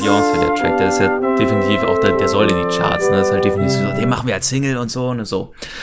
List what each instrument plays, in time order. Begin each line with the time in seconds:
0.00 tuba D4, trombone F4, horn A4, trumpet F5
0.59 tuba B3, trombone D4, horn G4
1.20 tuba C4, trombone C4, trumpet E5
1.49 tuba B3
1.79 tuba A3, horn A4
2.12 tuba G3
2.38 tuba F3, trumpet D5
2.97 tuba G3, trombone B3, horn G4
3.56 tuba C3, trombone G3, trumpet E5